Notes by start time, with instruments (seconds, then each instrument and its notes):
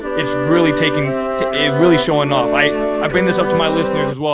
0.00 bassoon B3, cello D4, clarinet G4, flute D5
1.02 cello C4, bassoon C4, flute E5
1.55 cello B3
2.06 cello A3, bassoon D4, clarinet F#4, flute D5
3.09 bassoon G3, cello B3, clarinet G4, flute B4
3.63 cello C4